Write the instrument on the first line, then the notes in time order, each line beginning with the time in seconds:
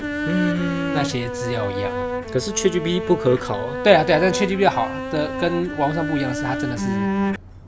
cello
0.00 D4
0.56 C#4
1.10 B3
2.23 A3
3.39 B3
4.51 C4
5.65 D4
6.77 G3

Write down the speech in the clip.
嗯，那些资料一样啊。可是 ChatGPT 不可考啊。对啊，对啊，但 ChatGPT 好的跟网络上不一样的是，它真的是